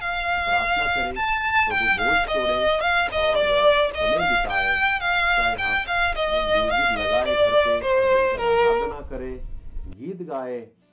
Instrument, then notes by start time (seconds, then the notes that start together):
violin
0.00 F5
1.15 A5
1.70 G5
1.98 F5
2.27 D#5
2.81 F5
3.11 D#5
3.34 D5
3.94 D#5
4.18 F5
4.49 G5
5.00 F5
5.58 G5
5.87 F5
6.15 D#5
6.70 F5
6.96 D#5
7.25 D5
7.82 C5
8.37 A#4